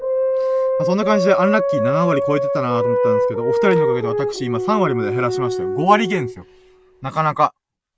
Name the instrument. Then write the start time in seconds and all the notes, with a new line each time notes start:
horn
0.00 C5
0.99 C#5
2.68 B4
3.33 A#4
3.99 G#4
4.34 F#4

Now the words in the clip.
まあ、そんな感じでアンラッキー7割超えてたなと思ったんですけど、お二人のおかげで私今3割まで減らしましたよ。5割減ですよ。なかなか。